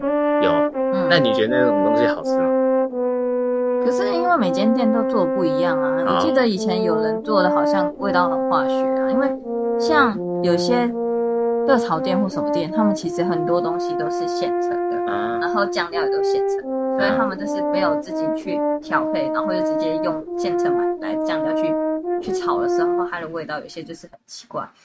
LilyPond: \new Staff \with { instrumentName = "horn" } { \time 4/4 \tempo 4 = 83 d'4 c'4 d'4 c'4 | b2 c'2~ | c'4 a4 d'4 c'4~ | c'4 ais4 f4 ais4~ |
ais8 c'8 d'8 dis'8 f'2~ | f'2 g'4 c'4 | d'4 dis'8 d'8 dis'2 | f'4 dis'4. f'16 fis'16 f'4 | }